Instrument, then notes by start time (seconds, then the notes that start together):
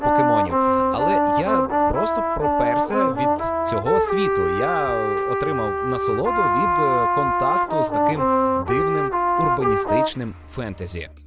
trombone
0.00 D4
0.50 C4
0.97 D4
1.45 C4
1.70 D4
1.94 E4
2.40 D4
2.91 C4
3.14 D4
3.38 E4
3.85 A4
4.07 G4
6.25 F4
7.69 D#4
7.90 D4
8.17 C4
8.67 G4
9.11 F4
9.61 G4
9.87 D#4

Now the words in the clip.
покемонів. Але я просто проперся від цього світу. Я отримав насолоду від е, контакту з таким дивним урбаністичним фентезі.